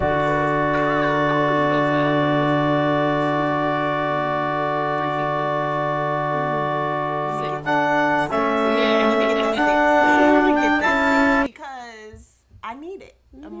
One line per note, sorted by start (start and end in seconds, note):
0.00 8.31 D3
0.00 7.63 F#4
0.00 11.46 A4
0.00 7.64 D5
7.64 8.29 D4
7.64 8.28 F#5
8.30 9.57 A3
8.30 9.56 C#4
8.30 9.55 E5
9.55 10.82 D4
9.55 10.84 D4
9.55 10.51 F#5
10.54 10.81 G5
10.81 11.46 E4
10.81 11.44 A5
10.87 11.46 C#4